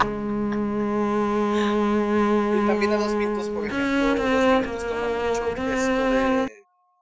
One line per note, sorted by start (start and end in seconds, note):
0.00 3.69 G#3
3.70 4.17 C#4
4.17 4.63 C4
4.64 5.56 A#3
5.56 6.48 C4